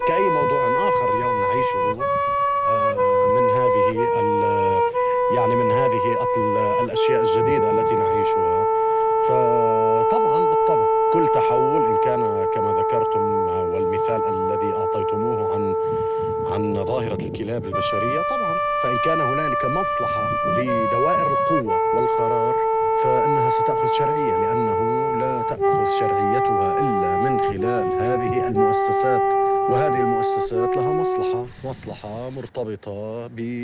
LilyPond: \new Staff \with { instrumentName = "saxophone" } { \time 4/4 \tempo 4 = 61 b'2 cis''4 b'4 | ais'4 b'2 a'4~ | a'1~ | a'1~ |
a'2 d''2~ | d''4 cis''4 a'2~ | a'2 g'2 | fis'4 g'2 fis'4 | }